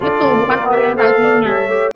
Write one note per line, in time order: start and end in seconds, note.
0.00 0.22 D4
0.00 0.70 F4
0.00 0.48 A4
0.00 0.71 D5
0.23 0.47 C4
0.48 0.94 A#3
0.48 0.95 A#4
0.71 0.97 G4
0.71 0.95 E5
0.94 1.42 A3
0.94 1.69 A4
0.94 1.19 C5
0.94 1.44 F5
1.21 1.45 D5
1.43 1.67 G3
1.43 1.91 C#5
1.43 1.91 E5
1.67 1.91 A3
1.67 1.91 G4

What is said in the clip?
itu bukan orientasinya.